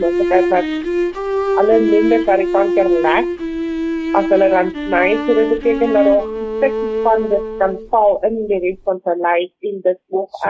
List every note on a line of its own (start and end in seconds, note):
0.00 0.54 F4
0.54 0.82 D#4
0.84 1.12 F4
1.14 1.70 G4
1.70 2.25 E4
2.25 3.37 F4
3.39 4.74 E4
4.74 5.58 D4
5.62 6.17 C#4
6.17 7.86 A3